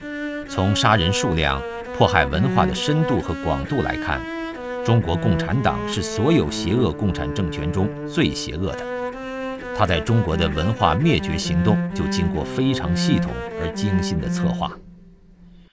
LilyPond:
\new Staff \with { instrumentName = "cello" } { \time 4/4 \tempo 4 = 131 d'4 cis'4 b4 ais4 | b4 fis4 b4 cis'4 | dis'4 e'4 b4 e4 | gis4 a4 a,4 d4~ |
d2. b4 | c'4 b8 a8 b8 g8 c'8 b8 | a8 g8 f4 g4 c4 | f4 ais8 a8 g4 f4 | }